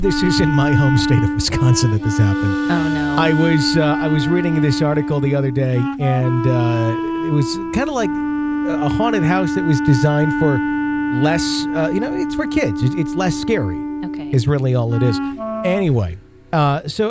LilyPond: \new Staff \with { instrumentName = "clarinet" } { \time 4/4 \tempo 4 = 121 d'2. e'4 | d'1~ | d'2.~ d'8 cis'8 | b8 e'2.~ e'8 |
d'1~ | d'1~ | d'1~ | d'2 cis'4 a4 | }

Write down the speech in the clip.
this is in my home state of Wisconsin that this happened. Oh no. I was uh, I was reading this article the other day, and uh, it was kind of like a haunted house that was designed for less. Uh, you know, it's for kids. It's, it's less scary. okay. Is really all it is. Anyway, uh, so